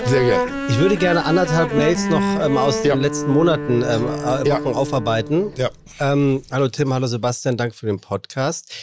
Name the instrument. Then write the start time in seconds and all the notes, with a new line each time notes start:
cello
0.00 B3
0.48 C#4
0.98 D4
1.22 C#4
1.45 B3
1.69 A3
1.94 G3
2.41 A3
2.87 D3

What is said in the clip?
sehr gern. Ich würde gerne anderthalb Mails noch ähm, aus Ja. den letzten Monaten, ähm, äh, Ja. Aufarbeiten. Ja. Ähm, hallo Tim, hallo Sebastian, danke für den Podcast.